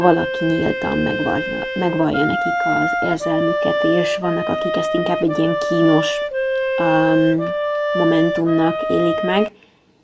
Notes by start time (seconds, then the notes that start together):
0.00 C5
2.12 F5
3.19 D5
4.20 D#5
5.26 D5
6.31 C5
7.37 D5
8.44 D#5